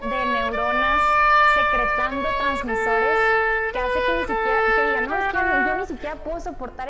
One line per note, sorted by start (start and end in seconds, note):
0.00 0.52 C#5
0.52 2.10 D5
2.10 2.63 C#5
2.66 3.73 A4
3.73 4.27 B4
4.28 5.08 A4
5.08 5.33 G4
5.33 5.87 F#4